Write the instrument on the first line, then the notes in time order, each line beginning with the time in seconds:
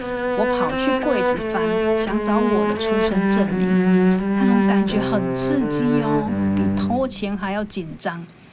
cello
0.00 B3
0.69 C4
1.01 B3
1.37 A3
2.08 G#3
2.76 A3
3.11 G3
3.50 F#3
4.19 G3
4.90 C3
5.59 D3
6.26 G2